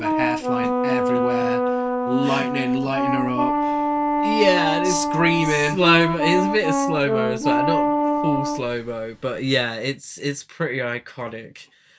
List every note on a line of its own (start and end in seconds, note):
0.00 0.40 D#4
0.40 2.87 B3
2.89 3.30 C#4
3.32 5.78 D4
5.78 6.17 E4
6.17 6.58 D4
6.58 7.00 C#4
7.00 7.41 A3
7.41 8.64 D4